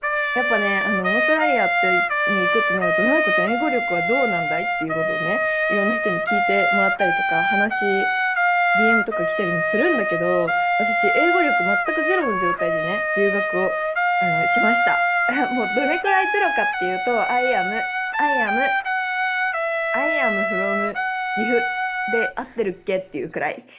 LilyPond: \new Staff \with { instrumentName = "trumpet" } { \time 4/4 \tempo 4 = 86 d''4. dis''8 f''4 d''4 | dis''4 f''2 dis''4~ | dis''4 f''4 g''4 fis''4 | f''4 dis''2 f''4~ |
f''4 dis''8 cis''8 dis''2 | f''2 fis''4 gis''4 | fis''2 a''8 g''8 fis''4 | e''2 fis''2 | }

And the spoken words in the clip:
やっぱね、あの、オーストラリアってに行くってなると、ななこちゃん英語力はどうなんだい？っていうことをね、いろんな人に聞いてもらったりとか、話、DM とか来たりもするんだけど、私、英語力全くゼロの状態でね、留学を、あの、しました。もう、どれくらいゼロかっていうと、I am, I am, I am from 岐阜で合ってるっけっていうくらい。